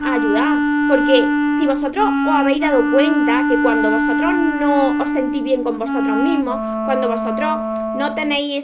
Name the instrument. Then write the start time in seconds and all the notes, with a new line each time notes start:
clarinet
0.00 D4
1.94 C#4
2.57 D4
5.81 C#4
6.44 A3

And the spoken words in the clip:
a ayudar. Porque si vosotros os habéis dado cuenta que cuando vosotros no os sentís bien con vosotros mismos, cuando vosotros no tenéis